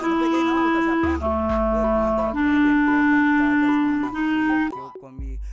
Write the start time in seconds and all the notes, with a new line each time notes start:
0.00 E4
1.20 A3
2.33 D4
4.11 D#4